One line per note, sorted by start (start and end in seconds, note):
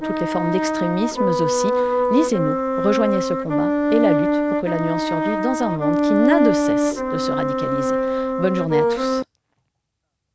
0.00 1.15 D#4
1.15 2.30 B3
2.31 3.46 C4
3.48 4.63 D4
4.64 5.78 D#4
5.78 6.94 D4
6.94 8.67 C4
8.69 8.96 A#3
8.96 9.23 C4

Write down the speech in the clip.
toutes les formes d'extrémisme aussi. Lisez-nous, rejoignez ce combat et la lutte pour que la nuance survive dans un monde qui n'a de cesse de se radicaliser. Bonne journée à tous.